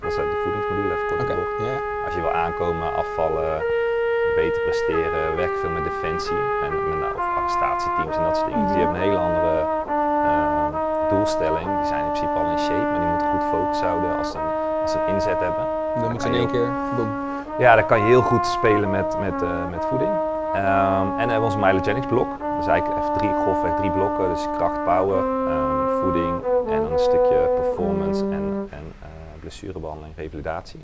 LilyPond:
\new Staff \with { instrumentName = "trombone" } { \time 4/4 \tempo 4 = 67 gis'1 | ais'4. gis'8 g'4 gis'8 g'8 | f'4 dis'8 d'8 dis'4 d'4 | dis'4 d'2. |
dis'2 cis'4. dis'8 | f'4 dis'8 cis'8 dis'4 cis'4~ | cis'4 d'2. | c'4. b16 a16 b4 g4 | }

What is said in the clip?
Dat is uit de voedingsmodule, even kort op bocht. ja. Als je wil aankomen, afvallen, beter presteren, we werken veel met defensie en met, nou, of arrestatieteams en dat soort dingen. Dus die Mhm. hebben een hele andere ehm, doelstelling. Die zijn in principe al in shape, maar die moeten goed focus houden als ze een, als ze een inzet hebben. Dan dan moet ze in één keer, boom. Ja, daar kan je heel goed spelen met, met, eh, met voeding. Ehm, en dan hebben we onze Mylogenics blok. Dat is eigenlijk even drie, grofweg drie blokken. Dus kracht, power, ehm, voeding en dan een stukje performance en, en eh, blessurebehandeling, revalidatie.